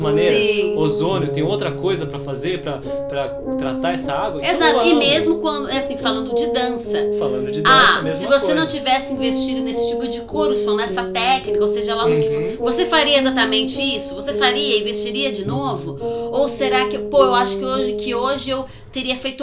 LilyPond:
\new Staff \with { instrumentName = "tuba" } { \time 4/4 \tempo 4 = 105 gis2 cis2~ | cis4 cis'4 c'4 cis'4 | ais4 gis4 cis'8 c'8 ais4 | gis2 cis'2 |
c'4 ais4 gis4 fis4 | gis4 a4 ais4 c'4 | cis'4 gis2 cis4 | ais4 gis4 g4 gis4 | }